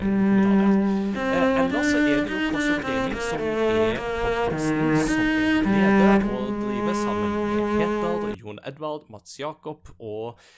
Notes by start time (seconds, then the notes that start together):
0.00 G3
1.15 C4
1.70 D4
2.27 D#4
2.53 D4
2.82 C4
3.13 A#3
3.38 A3
3.96 A#3
4.51 D#3
5.07 D#4
5.64 G3
6.22 G#3